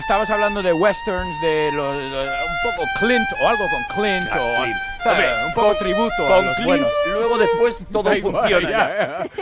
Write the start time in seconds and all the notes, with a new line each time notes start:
0.00 A5
0.57 A#5
2.23 F5
2.79 G5
3.34 G#5
3.88 G5
4.98 F5
5.56 D#5
6.09 F5
6.68 D5
7.22 A#4